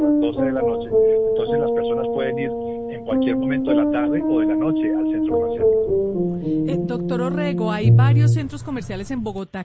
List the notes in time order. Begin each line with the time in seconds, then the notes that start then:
0.00 D4
0.36 C4
0.59 A#3
0.90 A3
1.46 A#3
3.10 C4
3.66 D4
4.18 D#4
5.30 A#3
5.58 A3
5.88 G3
6.14 F3
6.41 D#3
6.69 F3
7.83 A#2